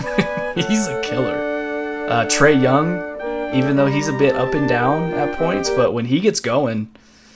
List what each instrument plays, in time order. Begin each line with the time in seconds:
0.00 bassoon B3, viola B4, horn D5, trumpet G#5
0.54 bassoon A3, viola A4, horn C#5, trumpet F#5
1.05 bassoon D4, horn D5
3.18 bassoon A#3, trumpet G5
3.24 viola D4
3.50 bassoon A3
3.75 bassoon G3, viola G4, trumpet A#5
4.26 bassoon C4, horn D#5, trumpet A5
4.53 bassoon D4, horn A#4
4.81 bassoon D#4, trumpet G5
5.07 bassoon D4, viola F4
5.36 bassoon C4, viola G4, horn D#5
5.63 bassoon A#3, horn D5